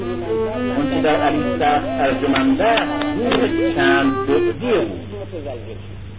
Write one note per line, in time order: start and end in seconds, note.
0.00 0.24 B3
0.26 0.52 A3
0.53 0.79 B3
0.79 1.06 C4
1.07 1.33 D4
1.33 1.59 B3
1.59 2.66 C4
2.68 3.21 D4
3.23 3.48 C4
3.48 3.75 E4
3.75 4.02 F4
4.03 4.28 G4
4.28 4.55 F4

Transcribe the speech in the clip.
آنچه در علی سخت ارجمنده روح چند بعدی بود.